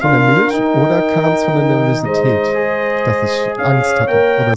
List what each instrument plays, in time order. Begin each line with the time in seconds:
0.00 tuba D4, trombone F4, horn A#4, trumpet F5
0.50 trombone D#4, tuba D#4, trumpet G5
1.54 tuba D#3
2.04 tuba G#3, horn C5, trumpet D#5
2.53 trombone G#4
3.57 tuba C#4, horn C#5, trumpet F5
4.07 tuba A#3, trombone A#4, trumpet G5